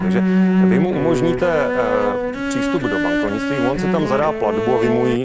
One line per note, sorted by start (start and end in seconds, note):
0.00 0.91 F#3
0.91 1.38 B2
1.40 2.34 B3
2.34 2.80 C#4
2.81 3.28 D4
3.28 3.75 C#4
3.76 3.99 F#3
3.99 4.22 G#3
4.24 5.16 A3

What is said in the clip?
Takže vy mu umožníte e, přístup do bankovnictví, on si tam zadá platbu a vy mu ji